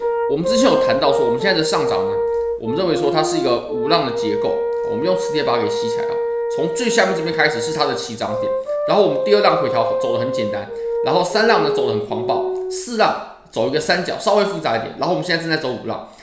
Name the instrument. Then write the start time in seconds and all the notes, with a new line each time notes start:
horn
0.00 A#4
0.42 C5
1.02 A#4
1.39 A4
1.61 A#4
2.63 A4
2.80 F4
3.66 A4
4.03 A#4
8.27 C5
8.65 D5
9.05 C5
10.67 A#4
11.30 G#4
12.07 F#4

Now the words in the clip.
我们之前有谈到说，我们现在的上涨呢，我们认为说它是一个五浪的结构。我们用磁铁把它给吸起来啊，从最下面这边开始是它的起涨点，然后我们第二浪回调走得很简单，然后三浪呢走得很狂暴，四浪走一个三角，稍微复杂一点，然后我们现在正在走五浪。